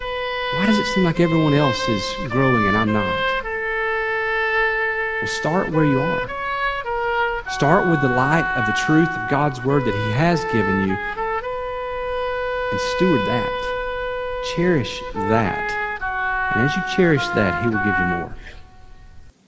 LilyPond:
\new Staff \with { instrumentName = "oboe" } { \time 4/4 \tempo 4 = 105 b'2 c''2 | d''4 c''4 a'2~ | a'2 b'4 cis''4 | ais'4 fis'2.~ |
fis'4 b'4 a'4 gis'8 a'8 | b'1~ | b'2~ b'8 a'8 gis'4 | fis'2 f'4 fis'4 | }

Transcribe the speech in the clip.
why does it seem like everyone else is growing and I'm not? Well, start where you are. Start with the light of the truth of God's word that He has given you and steward that. Cherish that. And as you cherish that, He will give you more.